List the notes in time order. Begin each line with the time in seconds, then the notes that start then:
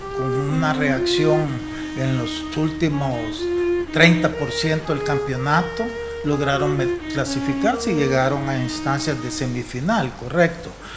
0.00 G4
0.48 C4
0.96 F4
1.44 D#4
2.89 C#4
3.12 D#4
3.38 F4
3.87 D#4
4.32 A#4
4.84 G#4
5.33 A#4
6.31 G#4
6.53 F#4
6.75 F4
7.00 D#4
7.24 C#4
7.71 A#3
8.21 D#4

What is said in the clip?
con una reacción en los últimos 30% del campeonato, lograron clasificarse y llegaron a instancias de semifinal, correcto.